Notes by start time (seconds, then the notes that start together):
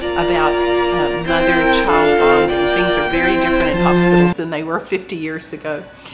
0.00 A#3 F4 D5 A#5
1.24 C4 E4 C5 G5
1.55 A#4
1.86 D4 F4 A4 F5
2.17 C4
2.48 A#3 D5 G5
3.11 C4 E4 C5
3.72 F3 F4 A5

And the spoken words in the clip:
about uh, mother child bonding. Things are very different in hospitals than they were 50 years ago.